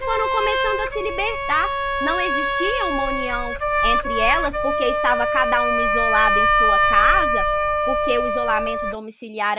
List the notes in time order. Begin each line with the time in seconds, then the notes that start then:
0.00 C5
0.90 C#5
3.59 D5
4.03 C#5
4.52 D5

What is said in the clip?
foram começando a se libertar. Não existia uma união entre elas, porque estava cada uma isolada em sua casa, porque o isolamento domiciliar